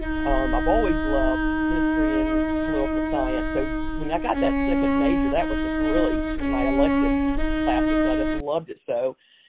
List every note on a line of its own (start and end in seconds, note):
0.00 4.32 D#4
4.33 5.35 C#4
5.36 6.38 D#4
6.39 7.37 C#4
7.37 8.39 D#4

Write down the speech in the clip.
Um, I've always loved history and political science, so when I got that second major, that was just really my elective class because I just loved it so